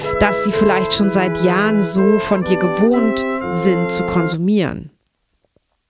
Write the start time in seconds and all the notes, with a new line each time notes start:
0.00 G#3 E4 B4 E5
0.49 A3 A4 C5
0.96 E3 G#4 B4
1.95 A3 A4 C5
2.41 B3 D4 G4 D5
2.91 C4 E5
3.40 F3 A4 F5